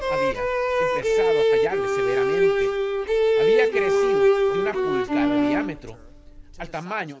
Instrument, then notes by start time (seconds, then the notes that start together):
violin
0.00 C5
0.34 B4
1.02 A4
1.70 G4
3.07 A4
3.72 G4
4.74 F#4
5.07 D4